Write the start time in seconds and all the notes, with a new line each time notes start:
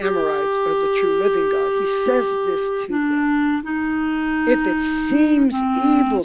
0.00 G4
2.89 D4
3.63 D#4
5.50 C4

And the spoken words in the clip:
Amorites or the true living God, he says this to them If it seems evil